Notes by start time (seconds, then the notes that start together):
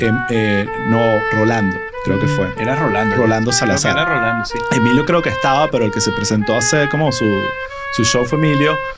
0.00 F#4
0.33 G#4
0.65 A4
1.92 B4
2.56 A4
3.47 G4
3.82 F4
4.50 A#4
5.08 C5
5.73 A#4
6.40 G#4
7.05 C5
7.69 C#5
8.29 C5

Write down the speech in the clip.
em, eh, no, Rolando, creo que fue. Era Rolando. Rolando Creo que Salazar. era Rolando, sí. Emilio creo que estaba, pero el que se presentó a hacer como su, su show fue Emilio.